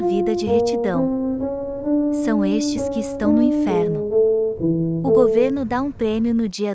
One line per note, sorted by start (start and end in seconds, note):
0.00 0.46 F4
0.46 0.92 A#3
0.93 1.39 C4
1.39 1.83 C#4
1.83 2.75 D4
2.76 3.21 C#4
3.23 3.67 D4
3.67 4.10 G#3
4.10 4.56 A3
4.59 5.05 E3
5.06 5.51 A3